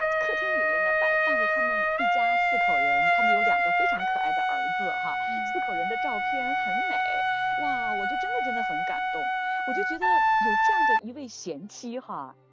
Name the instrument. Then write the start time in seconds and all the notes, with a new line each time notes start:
trumpet
0.00 D#5
1.98 F5
3.99 F#5
10.00 A5